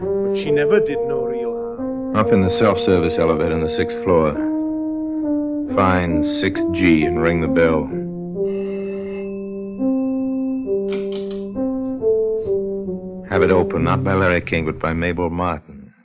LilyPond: \new Staff \with { instrumentName = "tuba" } { \time 4/4 \tempo 4 = 135 g4 a4 ais2 | c'4 ais2.~ | ais4.~ ais16 dis'2 d'16~ | d'8. c'4 d'4 e'4 f'16~ |
f'8. c'4 f4 g4~ g16~ | g2 c'2 | g2 c'4 a4 | g4 fis4 g4 c4 | }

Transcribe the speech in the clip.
but she never did no real harm. Up in the self service elevator on the sixth floor. Find 6G and ring the bell. Have it open, not by Larry King, but by Mabel Martin.